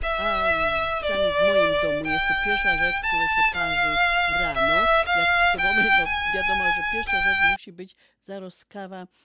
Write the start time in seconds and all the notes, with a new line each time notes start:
0.03 E5
1.02 D5
2.04 G5
3.02 A5
3.53 F5
4.54 E5
5.06 F5
5.58 G5
6.05 G#5
7.06 G5